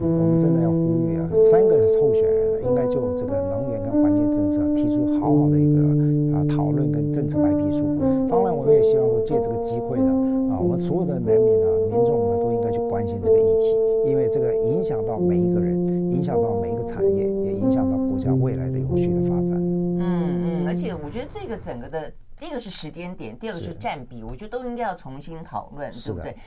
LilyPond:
\new Staff \with { instrumentName = "tuba" } { \time 4/4 \tempo 4 = 92 e2 a2 | b4 cis'4 d'2 | d2.~ d16 d'8.~ | d'16 c'8 ais8 a4 ais4 c'8.~ |
c'16 f4 a4 ais4.~ ais16~ | ais16 a2. f8.~ | f4 ais4 g4 c'4 | c4 f2. | }